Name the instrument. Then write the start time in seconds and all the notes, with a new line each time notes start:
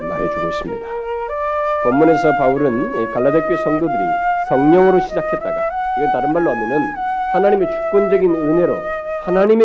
flute
0.00 D5
0.66 A#4
1.28 D5
1.91 F5
2.55 C#5
3.17 D#5
3.85 F5
4.44 F#5
5.08 D#5
5.40 E5
5.70 F#5
6.35 G#5
6.94 F#5
7.59 E5
8.25 D#5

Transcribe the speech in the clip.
말해주고 있습니다. 본문에서 바울은 갈라데 교회 성도들이 성령으로 시작했다가 이건 다른 말로 하면은 하나님의 주권적인 은혜로 하나님에